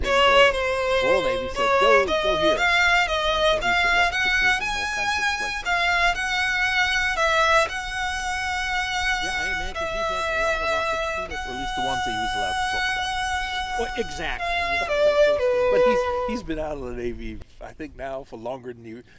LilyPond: \new Staff \with { instrumentName = "violin" } { \time 4/4 \tempo 4 = 117 cis''4 c''2 cis''4 | dis''4 f''4 dis''4 f''4 | fis''4 gis''2 f''4 | fis''2 e''4 fis''4~ |
fis''2. e''4~ | e''2 fis''2~ | fis''1 | f''4 d''4 b'2 | }